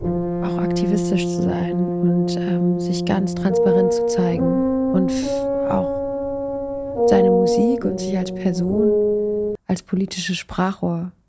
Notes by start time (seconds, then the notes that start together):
0.02 F3
3.48 A#3
4.36 C4
5.22 C#4
6.95 A#3
7.81 F#3
8.72 G#3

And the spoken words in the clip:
auch aktivistisch zu sein und ähm, sich ganz transparent zu zeigen und auch seine Musik und sich als Person als politisches Sprachrohr